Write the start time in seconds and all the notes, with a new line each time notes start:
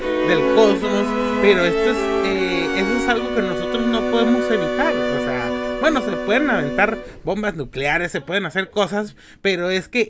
0.00 A3 D#4 F#4 B4
0.40 C#4
0.80 G#3 B3 B4 E5
1.57 A3 C#4 A4
1.96 G4
2.36 A#3 F#4 F#5
3.15 B3 D5